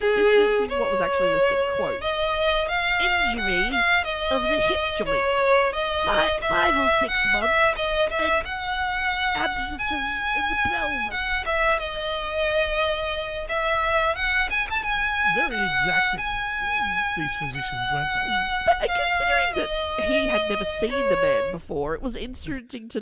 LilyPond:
\new Staff \with { instrumentName = "violin" } { \time 4/4 \tempo 4 = 89 gis'4 cis''2 dis''4 | f''4 fis''8 f''8 dis''4. cis''8~ | cis''8 dis''4 e''4 fis''8 e''8 dis''8 | e''8 fis''2 gis''4.~ |
gis''8 fis''8 e''8 dis''2~ dis''8 | e''4 fis''8 gis''16 a''16 gis''4 fis''4 | gis''2 fis''2 | f''4 dis''2 cis''4 | }